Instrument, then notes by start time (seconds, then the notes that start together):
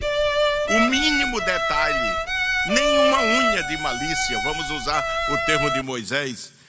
violin
0.01 D5
0.67 E5
0.90 F#5
1.38 E5
2.26 F#5
2.69 D5
3.15 E5
3.56 F#5
4.93 E5